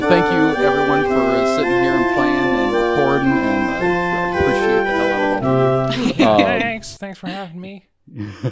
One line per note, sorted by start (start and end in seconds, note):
0.00 0.27 D4
0.00 0.54 A4
0.00 1.04 D5
0.00 0.53 F#5
0.27 0.53 C4
0.53 1.07 B3
0.53 1.62 G4
0.53 1.07 G5
1.04 1.61 C4
1.04 2.12 C5
1.04 1.62 E5
1.61 1.88 F4
1.61 3.24 F4
1.61 2.70 A5
1.89 2.15 E4
2.15 2.42 D4
2.15 3.24 D5
2.42 2.69 C4
2.69 3.23 A#3
2.69 3.80 G5
3.23 3.77 C4
3.23 3.78 E4
3.23 4.32 C5
3.78 4.33 F3
3.78 4.86 F4
3.78 4.33 A5
4.32 5.41 G3
4.32 4.59 B4
4.32 5.41 G5
4.60 4.85 A4
4.85 5.14 E4
4.85 5.39 B4
5.14 5.41 D4
5.41 5.95 C3
5.41 5.95 C4
5.41 5.97 G4
5.41 5.95 E5